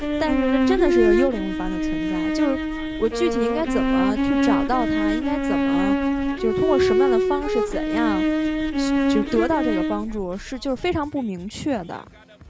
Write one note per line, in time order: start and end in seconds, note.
0.00 0.25 D4
0.25 0.77 C4
0.77 1.29 F4
1.32 3.11 D#4
3.11 3.63 A#3
3.65 4.15 C4
4.15 4.67 C#4
4.72 5.22 D#4
5.22 6.37 C#4
6.37 7.41 F#4
7.43 7.69 G#4
7.72 8.72 D#4
8.72 9.24 C#4
9.26 9.36 D#4
9.36 9.49 E4
9.51 10.03 D#4